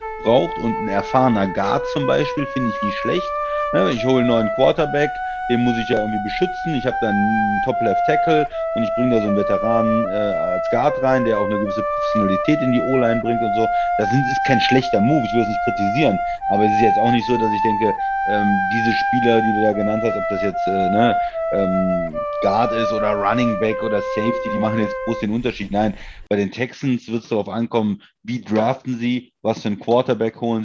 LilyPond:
\new Staff \with { instrumentName = "flute" } { \time 4/4 \tempo 4 = 76 a'2 b'4 cis''4 | d''4 e''4 fis''2~ | fis''8. g''4 f''4 e''4 d''16~ | d''8. e''4 c''4 d''4 e''16~ |
e''8. f''4 g''4 f''4~ f''16~ | f''8. g''4 a''4 g''4~ g''16~ | g''4 e''4 f''4 e''4 | d''2 c''2 | }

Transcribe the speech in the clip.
braucht und ein erfahrener Guard zum Beispiel finde ich nicht schlecht. Ne, ich hole einen neuen Quarterback, den muss ich ja irgendwie beschützen. Ich habe dann einen Top-Left-Tackle und ich bringe da so einen Veteran äh, als Guard rein, der auch eine gewisse Professionalität in die O-Line bringt und so. Das ist kein schlechter Move, ich will es nicht kritisieren. Aber es ist jetzt auch nicht so, dass ich denke, ähm, diese Spieler, die du da genannt hast, ob das jetzt äh, ne, ähm, Guard ist oder Running Back oder Safety, die machen jetzt groß den Unterschied. Nein, bei den Texans wird es darauf ankommen, wie draften sie, was für einen Quarterback holen